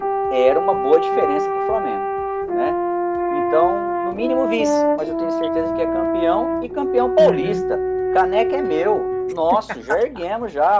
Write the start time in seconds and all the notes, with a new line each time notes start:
0.00 G4
2.48 F4
4.19 E4
4.58 D4
5.02 E4
6.69 F#4